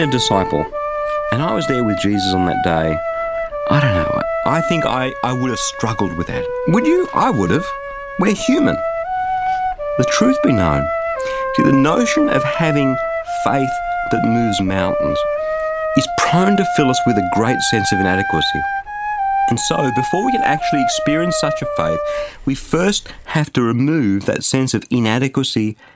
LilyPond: \new Staff \with { instrumentName = "flute" } { \time 4/4 \tempo 4 = 86 a'4 d''4 e''4 fis''4 | e''4 d''4 e''4 cis''4~ | cis''4 b'4 cis''2 | e''4 fis''4 d''4 e''4 |
c''4 d''4 e''4 f''4~ | f''4 d''4 dis''4 f''4~ | f''4 g''2 gis''8 g''8 | gis''4 g''8 f''8 dis''4 d''4 | }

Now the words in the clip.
a disciple, and I was there with Jesus on that day. I don't know. I think I, I would have struggled with that. Would you? I would have. We're human. The truth be known, see, the notion of having faith that moves mountains is prone to fill us with a great sense of inadequacy. And so, before we can actually experience such a faith, we first have to remove that sense of inadequacy